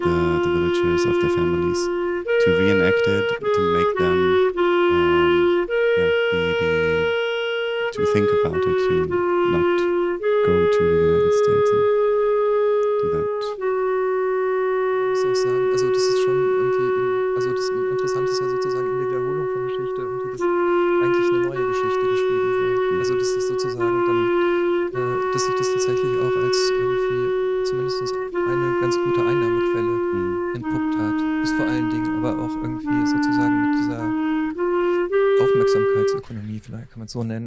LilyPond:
\new Staff \with { instrumentName = "clarinet" } { \time 4/4 \tempo 4 = 53 f'2 ais'4 gis'8 fis'8 | f'4 ais'2 gis'8 fis'8 | f'4 gis'2. | fis'1~ |
fis'2 f'4 fis'4~ | fis'4 f'4 fis'2~ | fis'4 f'2 dis'4~ | dis'4 d'4 dis'8 f'8 g'4 | }